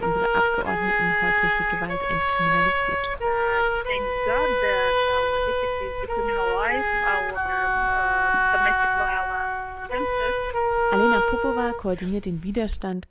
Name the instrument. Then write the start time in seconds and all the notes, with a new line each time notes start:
oboe
0.00 A#4
0.65 G#4
1.88 C#5
3.20 A#4
3.84 B4
6.08 A#4
6.68 G#4
7.34 F#4
9.89 B4
10.53 A#4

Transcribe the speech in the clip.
unsere Abgeordneten häusliche Gewalt entkriminalisiert. Alena Popova koordiniert den Widerstand